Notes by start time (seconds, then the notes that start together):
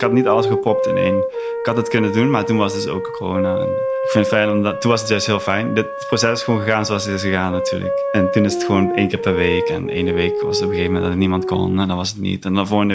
0.00 G4
0.66 C5
1.33 A#4
3.32 C5
4.65 C#5
7.48 C5
7.81 C#5
8.46 F4
9.15 A#4
9.82 G#4
11.16 F#4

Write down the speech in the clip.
had niet alles gepropt in één. Ik had het kunnen doen, maar toen was het dus ook corona. En ik vind het fijn, omdat, toen was het juist heel fijn. Dit proces is gewoon gegaan zoals het is gegaan natuurlijk. En toen is het gewoon één keer per week. En ene week was het op een gegeven moment dat niemand kon. En dan was het niet. En de volgende